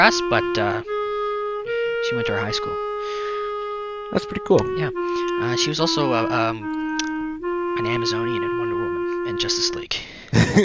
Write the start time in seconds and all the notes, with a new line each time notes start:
0.02 F4
0.84 G#4
1.64 A#4
2.46 G#4
4.53 F#4
4.92 F4
5.75 E4
6.57 D#4
7.39 F4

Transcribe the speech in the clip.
us, but uh, she went to our high school. That's pretty cool. Yeah, uh, she was also uh, um, an Amazonian in Wonder Woman and Justice League.